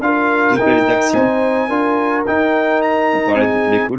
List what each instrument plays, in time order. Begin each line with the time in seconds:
0.00 tuba D4, trombone F4, horn A#4, trumpet F5
0.56 tuba D#4, trombone D#4, trumpet G5
1.13 tuba C4, horn C5, trumpet G#5
1.68 tuba D4, trombone F4, horn A#4
2.26 trombone D#4, tuba D#4, trumpet G5
2.82 trumpet A#5
3.33 tuba C4, horn G#4, trumpet G#5